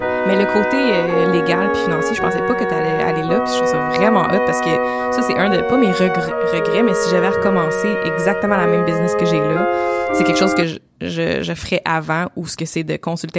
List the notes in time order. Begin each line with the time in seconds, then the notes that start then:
0.00 B3 D#4 F#4 B4
1.07 A#3 C#4 C#5
1.62 G#4
2.16 F#3 F#4 A#4
3.27 B3 B4 D#5
5.44 A#3 C#5 F#5
6.27 A#4 D#5
6.54 G#3
7.36 F#3
8.45 G#3 G#4 C5
9.53 F4 F5
10.08 D#4 G4